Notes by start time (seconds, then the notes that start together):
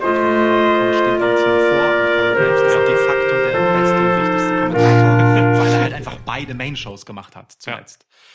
0.00 A3 F4 C5 D#5
1.18 A#3 A#4 D5
2.35 D#3 G4 C5
3.52 F3 F4 A4
4.15 D#4
4.72 A#2 D4 F4 A#4